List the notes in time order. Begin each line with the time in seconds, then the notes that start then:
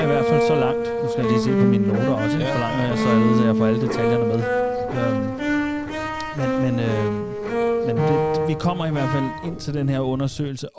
0.00 A#3
1.22 A3
1.46 G3
1.95 C4
2.17 D4
2.42 D#4
2.89 A3
3.93 A#3
4.40 B3
4.94 C4
5.38 D4
5.89 D#4
6.37 C4
6.86 G#3
7.48 A#3
7.97 D#3
8.95 D#4